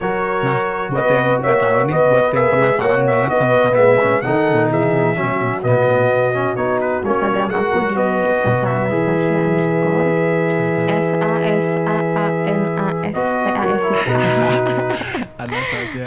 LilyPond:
<<
  \new Staff \with { instrumentName = "trumpet" } { \time 4/4 \tempo 4 = 128 cis''2 dis''4 e''4 | dis''4 e''4 fis''8 e''8 dis''4 | e''4 fis''4 e''2 | dis''2 cis''8 b'8 cis''4 |
fis''4 dis''4. e''4.~ | e''1~ | e''1 | dis''4 cis''4 b'2 | }
  \new Staff \with { instrumentName = "horn" } { \time 4/4 ais'2 b'4 cis''4 | b'2 cis''4 b'4~ | b'4 a'4 gis'4 fis'4~ | fis'1 |
ais'4 b'2.~ | b'1~ | b'1~ | b'4 ais'4 fis'2 | }
  \new Staff \with { instrumentName = "trombone" } { \time 4/4 fis'1~ | fis'4 gis'4 fis'2 | b8 cis'8 dis'2 cis'4 | b4. cis'8 dis'4 cis'4 |
fis'2. gis'4~ | gis'1~ | gis'1 | fis'4. e'8 dis'2 | }
  \new Staff \with { instrumentName = "tuba" } { \time 4/4 fis2 b4 ais4 | b4 ais8 gis8 ais4 b4 | gis4 dis4 e4 fis4 | b,2 b4 ais4 |
gis8 fis8 b4 b,4 e4~ | e1~ | e1 | b4 fis4 b,2 | }
>>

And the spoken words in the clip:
Nah, buat yang nggak tahu nih, buat yang penasaran banget sama karyanya Sasa, bolehlah saya di share Instagramnya. Instagram aku di Sasa Anastasia underscore S A S A A N A S T A S Y. Anastasia.